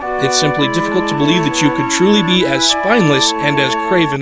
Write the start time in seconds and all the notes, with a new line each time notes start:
0.00 B3 F#4 D5 F#5
0.56 G#3 E4 B5
0.89 A5
1.18 A3 C#5
1.48 B3
1.79 C#4
2.12 D4
2.39 E4 B4 G#5
2.68 D5
2.99 A3 A5
3.27 C#5